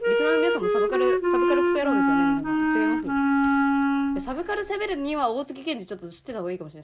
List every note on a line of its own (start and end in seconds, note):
0.00 0.60 A#4
0.60 0.89 G#4
0.89 1.19 F#4
1.20 1.79 F4
1.79 2.40 C#4
2.40 3.01 D#4
3.04 4.25 C#4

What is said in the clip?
リスナーの皆さんもサブカル、サブカルクソ野郎ですよね、皆さん。違います？サブカル攻めるには大月健二ちょっと知ってた方がいいかもしれない。